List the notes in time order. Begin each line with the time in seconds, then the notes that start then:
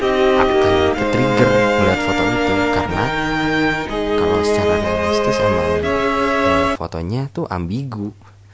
0.00 C4 D#4 G4 D#5
0.51 A#3
0.93 G#3 C5 F5
1.92 A#3 D4 A#4
2.88 D#3 D#4 G5
3.89 G#3 G#4 D#5
4.83 G#4 C5
5.82 C#4 C#5 E5